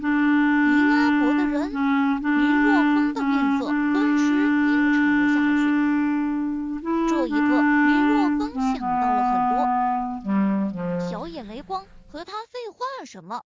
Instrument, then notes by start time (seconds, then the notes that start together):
clarinet
0.00 D4
1.71 C#4
2.20 D4
3.14 C#4
3.63 D4
6.81 E4
7.27 D4
8.52 C4
8.77 B3
10.22 G3
10.71 F3